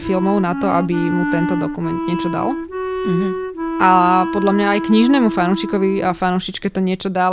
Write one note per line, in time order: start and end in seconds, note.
0.00 0.44 E4
0.45 0.88 C#4
0.88 1.76 D4
1.78 2.67 E4
2.68 3.53 F#4
3.53 6.18 E4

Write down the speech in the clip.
filmov na to, aby mu tento dokument niečo dal. Mhm. A podľa mňa aj knižnému fanúšikovi a fanúšičke to niečo dá,